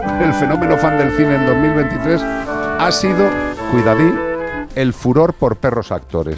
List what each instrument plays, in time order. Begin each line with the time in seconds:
0.00 bassoon G3, clarinet D4, oboe B4, flute G5
0.54 bassoon D3, oboe A4, flute F5
1.11 bassoon A3, flute E5
1.92 bassoon A2, clarinet C#4
2.18 oboe G4
2.44 bassoon D3, clarinet A3, oboe F#4, flute D5
3.02 bassoon B2, clarinet D4, oboe G#4
3.56 bassoon A2, clarinet E4, oboe A4, flute C#5
4.11 bassoon E3, flute B4
4.38 oboe G#4
4.51 clarinet D4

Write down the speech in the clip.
el fenómeno fan del cine en 2023 ha sido, cuidadín, el furor por perros actores.